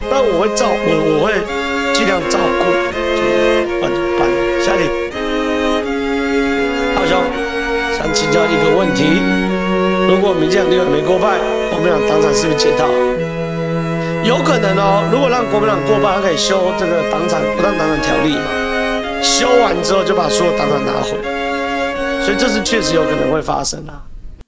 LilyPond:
<<
  \new Staff \with { instrumentName = "violin" } { \time 4/4 \tempo 4 = 82 dis''2 f''4 cis''4 | dis''4 cis''2 dis''4 | f''2 fis''4 f''4 | fis''4 cis''4 dis''2~ |
dis''2 e''2~ | e''2 dis''2 | gis''4 fis''4 f''4 dis''4~ | dis''4 f''4 fis''4 dis''4 | }
  \new Staff \with { instrumentName = "violin" } { \time 4/4 c''2 cis''4 f'4 | c''4 ais'2 gis'4~ | gis'2 ais'4 b'4~ | b'8 ais'4. b'2~ |
b'1~ | b'4 cis''4. c''16 ais'16 c''4~ | c''8 cis''8 dis''4~ dis''16 cis''8. c''4~ | c''4 cis''2 c''4 | }
  \new Staff \with { instrumentName = "viola" } { \time 4/4 gis'2. ais'4 | f'2. dis'4 | cis'2. gis'4 | cis'4 fis'2. |
gis'4 a'8 fis'8 gis'2~ | gis'1 | dis'4 gis'2.~ | gis'2 cis'4 dis'4 | }
  \new Staff \with { instrumentName = "cello" } { \time 4/4 gis2 cis'4 c'8 ais8 | a4 ais2 c'4 | cis'4 b4 ais4 gis4 | fis2 b4 a4 |
gis4 b4 e2~ | e4 cis4 gis2~ | gis8 ais8 c'4 cis'4 gis4~ | gis4 cis'4 ais4 c'4 | }
>>